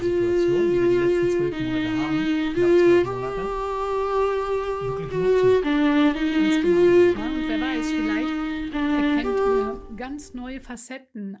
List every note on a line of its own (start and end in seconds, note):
0.00 1.52 F4
1.52 2.54 D#4
2.55 3.04 F4
3.04 5.09 G4
5.11 5.62 F#4
5.63 6.14 D4
6.14 6.62 D#4
6.62 7.14 F4
7.17 8.70 D#4
8.72 9.23 D4
9.23 9.74 G4